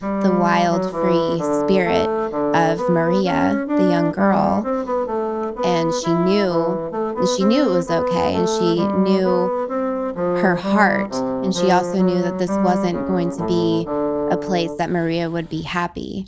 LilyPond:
\new Staff \with { instrumentName = "bassoon" } { \time 4/4 \tempo 4 = 130 g4. fis8 e4 d4 | a4 d4 b4 cis'4 | d'4 g4 c'8 b8 a4 | b4 e'4 e4 a8 b8 |
c'4 b4 a4 g4 | b4 c'4 f4 g4 | c4 f4 fis4 g4 | cis4 a,4 d2 | }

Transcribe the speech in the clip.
the wild, free spirit of Maria, the young girl, and she knew, and she knew it was okay, and she knew her heart, and she also knew that this wasn't going to be a place that Maria would be happy.